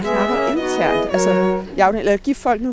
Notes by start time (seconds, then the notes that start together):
0.00 G#3 B3 G#4 E5
0.26 A#3 C#4
0.53 B3 D#4 F#4 D#5
0.82 E4 G#4
1.09 F#3 F#4 A#4 C#5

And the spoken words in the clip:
knapper internt. Altså, i afdeling, eller give folk, nu